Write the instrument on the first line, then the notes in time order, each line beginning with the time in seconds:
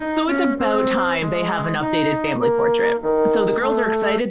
bassoon
0.00 D#4
0.27 C#4
0.58 C4
1.21 G#3
1.79 D#4
2.39 A#3
3.02 D#3
3.60 A3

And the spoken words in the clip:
So it's about time they have an updated family portrait. So the girls are excited.